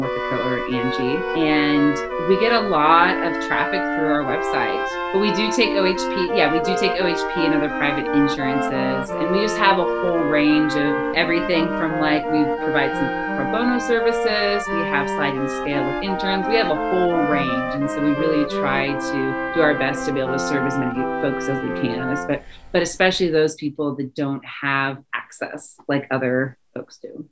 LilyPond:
<<
  \new Staff \with { instrumentName = "flute" } { \time 4/4 \tempo 4 = 86 d''4 fis''4. e''8 d''4 | e''4 f''4 g''4 a''4 | ais''4 f''4 g''2 | f''8 dis''8 d''8 dis''8 d''4 c''4 |
dis''4 f''4 g''2 | f''4 ais''4 gis''4 g''4 | f''4 dis''4 d''4 c''4~ | c''4 a'4 g'4 a'4 | }
  \new Staff \with { instrumentName = "oboe" } { \time 4/4 b'4 cis''8 b'8 cis''4 b'4 | a'2 c''2 | ais'8 c''8 d''8 c''8 ais'4 dis''8 d''8 | c''8 ais'8 a'4 ais'8 gis'8 g'4 |
c''8 ais'8 gis'8 ais'2 c''8 | d''2 dis''8 f''8 ais'8 dis''8 | c''8 d''4 c''4 b'8 g'4~ | g'4 f'4 g'4. f'8 | }
  \new Staff \with { instrumentName = "clarinet" } { \time 4/4 fis'1 | e'4 d'4 g'4 f'4~ | f'4 ais'8 gis'8 g'8 f'8 dis'8 d'8 | c'4 f'2 dis'8 d'8 |
c'16 d'16 dis'4 d'8 dis'2 | ais'4 g'4. f'8 dis'4~ | dis'8 d'8 c'8 dis'8 gis'8 g'16 f'16 e'4 | c'1 | }
  \new Staff \with { instrumentName = "bassoon" } { \time 4/4 b4 ais2 b4 | cis'4 d'4 e'4 f'8 e'8 | d'8 c'8 ais4 dis'8 d'8 c'8 ais8 | a8 g8 f4 ais8 b8 c'8 ais8 |
gis8 g8 f8 ais8 dis8 f8 g8 gis8 | ais8 gis8 g4 c'8 d'8 dis'8 c'8 | a8 b8 c'8 gis8 f8 g8 c4 | e4 f4 e4 f4 | }
>>